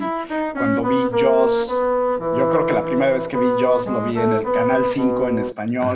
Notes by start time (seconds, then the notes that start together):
0.00 E4
0.29 D#4
0.54 C#4
0.82 B3
1.11 A#3
1.67 B3
2.19 E3
3.32 B3
3.85 G#3
4.14 A3
4.43 B3
4.95 B2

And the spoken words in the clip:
y cuando vi Jaws, yo creo que la primera vez que vi Jaws lo vi en el Canal 5 en español,